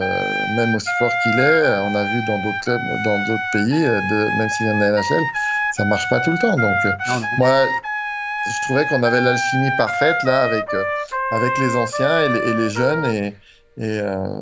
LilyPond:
\new Staff \with { instrumentName = "trumpet" } { \time 4/4 \tempo 4 = 146 g''2 f''2 | g''2~ g''8 fis''4.~ | fis''4 gis''2. | ais''4 gis''4 fis''2 |
f''4 fis''8 gis''8 ais''4 gis''4~ | gis''2 g''2 | f''4 dis''4 d''4 c''4~ | c''4 d''2 ais'4 | }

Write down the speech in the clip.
même aussi fort qu'il est, on a vu dans d'autres clubs, dans d'autres pays, de, même s'il vient de la NHL, ça marche pas tout le temps. Donc, moi, je trouvais qu'on avait l'alchimie parfaite là avec avec les anciens et les, et les jeunes et, et